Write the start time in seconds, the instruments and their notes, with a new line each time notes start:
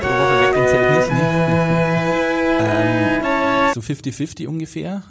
0.00 cello A#3, horn F#4, violin C#5, trumpet F#5
0.52 cello B3, violin B4, trumpet D#5
1.05 cello E3, horn E4, trumpet G#5
2.11 cello E4
2.68 cello D#4
3.21 cello C#4, violin C#5, trumpet A5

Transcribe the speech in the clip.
Pro Woche weggehen zählt nicht, nee. Ähm, so 50-50 ungefähr.